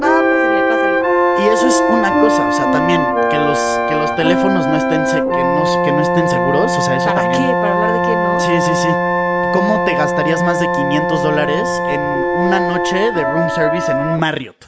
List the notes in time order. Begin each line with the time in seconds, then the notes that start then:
0.00 E4 G4 C5 G5
1.02 F4 A5
1.57 E4
2.07 D4 D5
2.64 C4
3.12 A#3 G5
4.21 C4 E4 C5
5.27 F3 F4 A5
12.13 F4
13.14 C#4 E4 E5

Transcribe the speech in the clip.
Va, pásale, pásale. Y eso es una cosa, o sea, también que los, que los teléfonos no estén, se- que no, que no estén seguros, o sea, eso ¿Para también. qué? ¿Para hablar de qué, no? Sí, sí, sí. ¿Cómo te gastarías más de 500 dólares en una noche de room service en un Marriott?